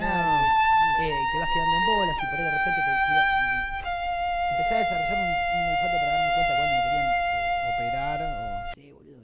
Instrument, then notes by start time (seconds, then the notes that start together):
violin
0.00 A5
1.09 A#5
2.18 G5
3.84 F5